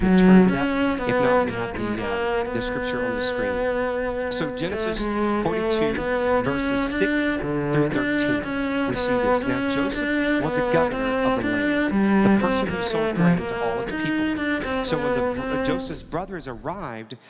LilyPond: \new Staff \with { instrumentName = "cello" } { \time 4/4 \tempo 4 = 121 fis4 cis'4 b4 ais8 gis8 | ais4 b2.~ | b4. a8 gis4 a4 | b4 cis'4 d'4 d4 |
d'4 cis'4 b4 cis'4 | d'4 b4 c'4 d'4 | g4 c'8 ais8 a8 f8 ais4 | dis'4 d'8 c'8 b4 c'4 | }